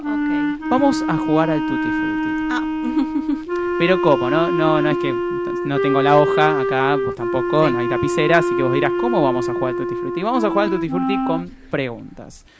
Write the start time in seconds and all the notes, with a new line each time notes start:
0.00 D4
0.58 D#4
3.46 F4
5.72 G4
7.17 F4
10.29 E4
10.86 C4